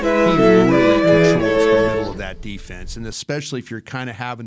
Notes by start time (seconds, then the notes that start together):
0.00 G#3 E4 B4 E5
0.36 F#3 A4
0.68 G#3 B4 D5
1.03 E3 G#4
1.39 A3 A4 C#5